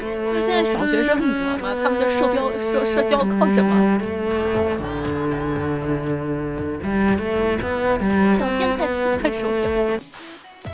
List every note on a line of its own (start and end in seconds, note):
0.00 0.79 A3
0.79 1.19 D4
1.19 1.59 C#4
1.59 2.39 B3
2.39 3.19 A3
3.20 4.00 G3
4.00 4.79 A3
4.79 6.79 D3
6.83 7.18 G3
7.18 7.58 A3
7.62 8.00 B3
8.00 8.39 G3
8.39 8.79 C4
8.79 9.19 B3
9.21 9.99 A3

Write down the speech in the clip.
就现在小学生你知道吗？他们的社标社社交靠什么？小天才电话手表。”